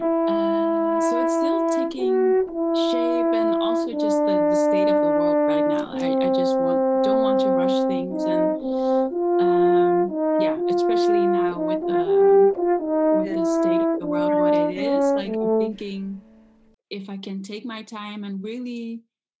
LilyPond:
\new Staff \with { instrumentName = "horn" } { \time 4/4 \tempo 4 = 122 e'1 | fis'4 e'2. | d'1 | c'1~ |
c'8 dis'4 c'4 f'4.~ | f'8 dis'4 f'2 dis'8 | f'8 g'4 f'8 dis'4 e'4~ | e'8 d'4. cis'4 a4 | }